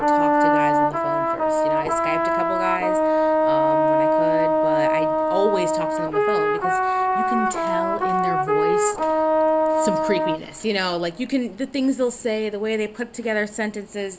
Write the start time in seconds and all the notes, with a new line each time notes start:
0.00 D4
0.93 E4
1.38 D#4
1.88 E4
2.80 D#4
6.12 G#4
6.61 F#4
7.54 E4
8.00 F#4
8.47 G#4
8.98 D#4